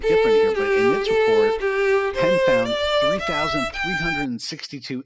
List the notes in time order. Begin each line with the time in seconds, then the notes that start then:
0.02 A4
0.54 G4
1.05 A4
1.60 G4
2.14 C5
2.65 D5
3.19 E5
3.73 G5